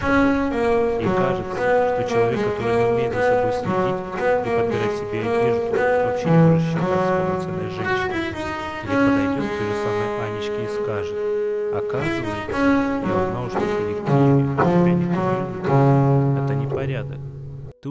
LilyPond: \new Staff \with { instrumentName = "double bass" } { \time 4/4 \tempo 4 = 115 cis'4 ais4 fis4 b4 | ais8 gis8 ais4 b4 fis4 | b8 ais8 gis4 ais4 b4 | e4 fis2 fis'8 e'8 |
dis'4 cis'4 gis2~ | gis2. e'8 dis'8 | cis'4 fis4 gis4 cis4 | f4 fis4 cis2 | }